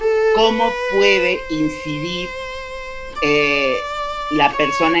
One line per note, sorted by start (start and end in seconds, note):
0.00 0.43 A4
0.43 1.33 B4
1.33 3.14 C5
3.15 4.50 D5
4.53 4.95 C#5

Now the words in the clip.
¿cómo puede incidir eh, la persona